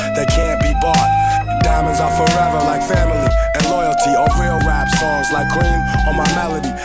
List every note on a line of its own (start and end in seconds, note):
0.00 0.71 E5
0.72 1.43 G5
1.46 2.87 F5
2.87 3.58 E5
3.62 4.31 F5
4.31 6.45 G5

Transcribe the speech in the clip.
that can't be bought. Diamonds are forever like family and loyalty, or real rap songs like cream or my melody.